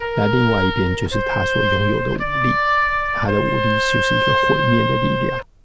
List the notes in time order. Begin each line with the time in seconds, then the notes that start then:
0.00 A#4
1.11 C5
2.19 D5
3.26 C5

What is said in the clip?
那另外一边就是他所拥有的武力，他的武力就是一个毁灭的力量。